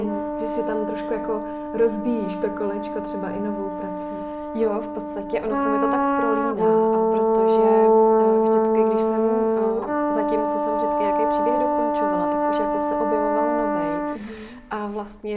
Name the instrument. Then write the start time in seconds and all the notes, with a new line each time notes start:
trombone
0.00 D4
5.46 C#4
6.55 A3
9.83 D4